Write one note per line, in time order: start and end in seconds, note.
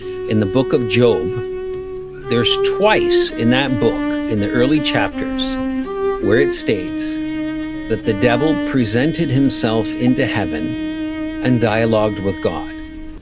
0.00 2.20 F#4
2.22 2.91 G4
2.91 3.28 F4
3.29 3.65 D#4
3.66 4.37 D4
4.37 4.73 D#4
4.76 5.12 D4
5.12 5.84 C4
5.84 6.21 G4
6.21 6.57 F4
6.57 8.03 D#4
8.03 8.76 D4
8.76 13.15 D#4